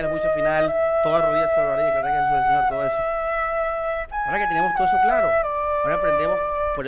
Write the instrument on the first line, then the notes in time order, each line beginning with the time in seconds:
flute
0.00 D#5
0.67 E5
2.02 F#5
2.70 E5
4.11 G#5
4.76 F#5
5.10 E5
5.43 D5